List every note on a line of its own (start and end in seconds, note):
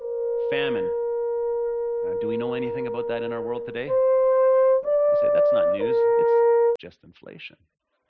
0.00 3.86 A#4
3.86 4.83 C5
4.83 5.79 D5
5.79 6.76 A#4